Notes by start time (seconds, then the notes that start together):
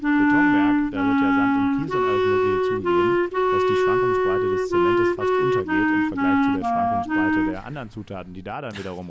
0.00 D4
0.92 C#4
1.87 F#4
2.82 F4
3.31 F#4
4.68 F4
5.16 F#4
5.64 D#4
6.13 C#4
6.59 A#3
7.05 D#4